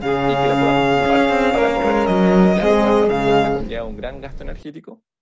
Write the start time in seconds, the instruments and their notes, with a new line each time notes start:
0.00 cello C#3, horn C#4, saxophone G#4, violin F5
1.05 cello C#4
1.29 cello C4
1.54 cello A#3, saxophone A#4
1.83 cello G#3
2.06 cello F#3, violin D#5
2.60 cello G#3, horn C4, saxophone G#4
3.08 cello C#3, horn G#3, violin F5